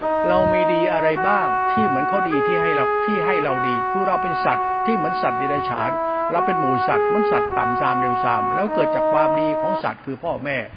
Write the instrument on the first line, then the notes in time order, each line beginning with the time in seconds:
trombone
0.01 D#4
1.15 F#4
2.30 G#4
3.47 F#4
5.76 E4
6.37 F#4
6.91 G#4
7.50 F#4
8.66 D#4